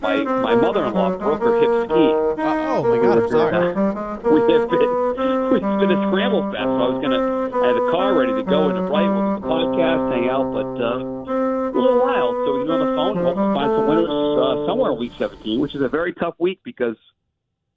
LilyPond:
\new Staff \with { instrumentName = "bassoon" } { \time 4/4 \tempo 4 = 128 cis'8 c'8 ais8 gis8 fis8 gis8 ais4 | dis4 dis'4 ais4 dis8 f8 | g8 gis8 ais4 b4 c'4 | g2 c4 c'4 |
b4 c'4 fis4 g4 | c1 | c'4 b2 c'4 | f8 g8 a4 d2 | }